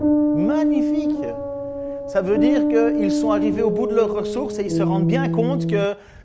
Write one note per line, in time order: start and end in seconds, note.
0.00 1.14 D4
1.14 2.32 C#4
2.33 3.51 D4
3.51 4.67 G#3
4.67 5.84 E3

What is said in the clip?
Magnifique. Ça veut dire qu'ils sont arrivés au bout de leurs ressources et ils se rendent bien compte que